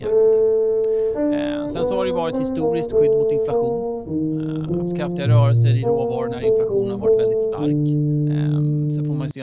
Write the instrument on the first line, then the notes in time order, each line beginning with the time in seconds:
tuba
0.01 A3
1.14 D4
1.77 B3
2.32 C4
2.60 A#3
2.91 A3
3.49 A#3
4.06 D#3
4.68 F3
5.24 A#2
5.82 A#3
6.41 A3
6.69 G3
7.02 A3
7.57 D3